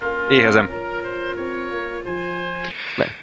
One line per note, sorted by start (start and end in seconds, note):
0.00 0.35 A#3
0.00 0.69 C#4
0.00 0.68 F4
0.00 2.03 A#4
0.35 0.67 C4
0.67 1.35 C#4
0.67 2.71 F4
0.67 1.03 A#4
1.03 1.36 C5
1.36 1.70 C4
1.36 2.04 C#5
1.70 2.04 A#3
2.04 2.71 F3
2.04 2.71 C5
2.04 2.71 G#5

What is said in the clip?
Éhezem. Mert